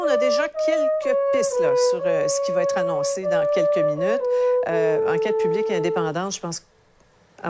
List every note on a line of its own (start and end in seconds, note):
0.00 0.49 D5
0.53 1.02 D#5
1.02 1.51 C#5
1.51 1.98 B4
1.98 3.21 C#5
3.22 3.96 D5
3.96 4.19 C#5
4.19 4.69 B4
4.69 6.17 A4